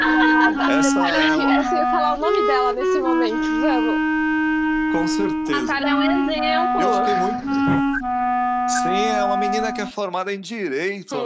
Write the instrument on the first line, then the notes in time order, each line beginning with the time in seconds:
clarinet
0.00 D#4
0.53 C#4
1.10 D#4
1.36 C#4
1.62 B3
2.20 G#4
2.77 F#4
3.02 E4
3.28 D#4
5.77 C#4
6.33 B3
7.42 C#4
7.99 B3